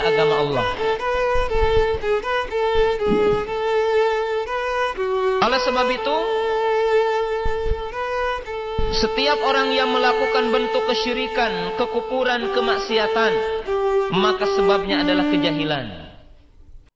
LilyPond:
\new Staff \with { instrumentName = "violin" } { \time 4/4 \tempo 4 = 121 a'4 b'8 a'8 b'4 a'4 | gis'8 b'8 a'4 gis'4 a'4~ | a'4 b'4 fis'4 b'4 | a'1 |
b'4 a'2.~ | a'1~ | a'4 g'4 a'4. g'8~ | g'8 fis'8 g'4 d'2 | }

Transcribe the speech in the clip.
agama Allah. Oleh sebab itu, setiap orang yang melakukan bentuk kesyirikan, kekupuran, kemaksiatan, maka sebabnya adalah kejahilan.